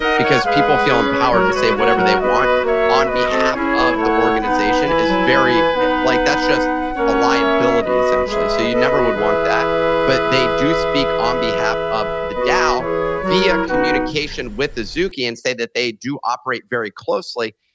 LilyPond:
<<
  \new Staff \with { instrumentName = "flute" } { \time 4/4 \tempo 4 = 136 fis''4 f''8 fis''8 cis''2 | fis''4 dis''4 e''4 dis''4 | cis''4 fis''2 gis''4~ | gis''4 fis''2.~ |
fis''8. e''4 dis''4 e''8. dis''8~ | dis''8. e''2.~ e''16~ | e''1 | dis''4 cis''2 b'4 | }
  \new Staff \with { instrumentName = "oboe" } { \time 4/4 dis''8 cis''8 b'2 ais'8 b'8 | cis''8 ais'8 b'4 cis''4 b'8 a'8 | gis'4 cis''4 b'2~ | b'2.~ b'8. cis''16~ |
cis''4.~ cis''16 b'2~ b'16~ | b'1~ | b'1~ | b'2 ais'4 fis'4 | }
  \new Staff \with { instrumentName = "clarinet" } { \time 4/4 ais'4 gis'2 fis'4~ | fis'1 | e'2 dis'4 e'4~ | e'4 dis'2~ dis'8. cis'16~ |
cis'4.~ cis'16 fis'4 gis'4 a'16~ | a'16 fis'8 gis'2.~ gis'16~ | gis'1 | fis'4 gis'4 fis'8 e'8 dis'4 | }
  \new Staff \with { instrumentName = "bassoon" } { \time 4/4 dis'4 gis4 cis'4 fis8 gis8 | ais8 fis8 b4 ais4 b8 c'8 | cis'8 b8 a4 b4 e8 fis8 | gis8 e8 b2~ b8. ais16~ |
ais4.~ ais16 b4 gis4 b16~ | b8. e2.~ e16~ | e1 | b4 e4 fis4 b,4 | }
>>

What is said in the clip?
because people feel empowered to say whatever they want on behalf of the organization is very, like, that's just a liability, essentially. So you never would want that. But they do speak on behalf of the DAO via communication with Azuki and say that they do operate very closely